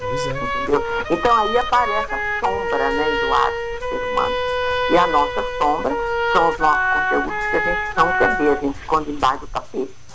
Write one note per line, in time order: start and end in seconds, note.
0.00 0.34 B4
0.34 0.68 C#5
0.72 1.04 A#4
1.04 1.72 D#5
1.72 2.07 C#5
2.08 2.43 G#4
2.43 3.80 A#4
3.80 5.87 B4
5.88 6.57 A#4
6.59 7.28 F#4
7.28 7.95 G#4
7.95 8.64 F#4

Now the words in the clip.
Pois é. Entendeu? Então aí aparece a sombra, né, Eduardo, do ser humano. E a nossa sombra são os nossos conteúdos que a gente não quer ver, a gente esconde embaixo do tapete.